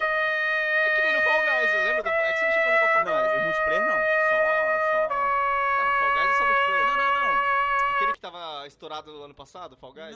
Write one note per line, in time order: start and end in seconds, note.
0.00 2.02 D#5
2.04 3.06 E5
3.06 5.09 D#5
5.09 8.14 C#5